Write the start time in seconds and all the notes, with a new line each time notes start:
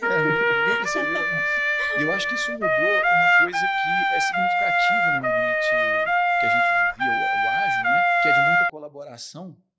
0.02 A#4
0.84 D5
2.61 D#5
3.03 F5
3.52 G5
4.33 F5
5.22 D#5
6.06 F5
6.99 G5
7.83 F5